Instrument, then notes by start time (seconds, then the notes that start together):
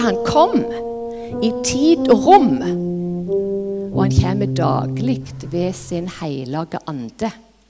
tuba
0.00 A#3
1.31 B3
1.96 C4
2.61 F3
3.26 G3
3.93 C3